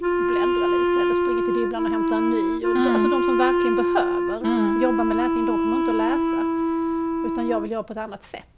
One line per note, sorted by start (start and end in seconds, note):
0.00 1.74 F4
1.74 2.61 E4
2.61 4.37 F4
4.40 7.69 E4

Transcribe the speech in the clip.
bläddrar lite eller springer till bibblan och hämtar en ny. Och Mm. Alltså de som verkligen behöver Mm. jobba med läsning, de kommer inte att läsa. Utan jag vill göra på ett annat sätt.